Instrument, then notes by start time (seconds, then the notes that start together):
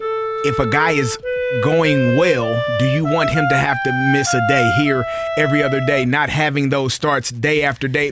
clarinet
0.00 A4
1.22 B4
1.82 C5
2.40 D5
3.03 E5
3.33 F5
3.65 G5
4.25 F5
4.84 E5